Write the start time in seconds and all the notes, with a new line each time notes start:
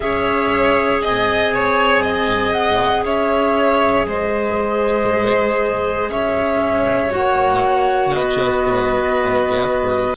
0.00 C#4 G#4 C#5 E5
1.02 C4 D#5 G#5
1.53 C#5
2.01 D#5
2.52 F#5
3.04 C#4 C#5 E5
4.06 G#3 C5 D#5
6.09 C#4 C#5 E5
7.10 A#3 F#4 F#5
8.13 B3 B4 D#5